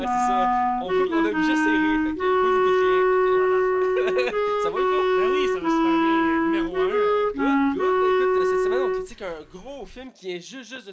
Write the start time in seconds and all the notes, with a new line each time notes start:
0.00 B3
0.85 F#4
1.08 E4
1.29 D#4
2.16 F#4
4.29 G#4
4.72 F#4
5.61 E4
6.71 F#4
6.88 G#4
7.33 C#4
7.76 F#4